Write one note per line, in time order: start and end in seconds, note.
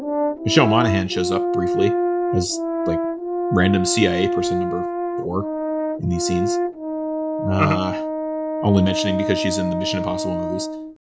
0.00 0.35 D4
0.36 1.06 E4
1.09 2.48 F4
2.48 3.17 E4
3.17 5.28 F4
5.29 6.00 D#4
6.01 6.72 F4
6.73 10.96 D#4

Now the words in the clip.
Michelle Monaghan shows up briefly as like random CIA person number four in these scenes. Uh, Only mentioning because she's in the Mission Impossible movies.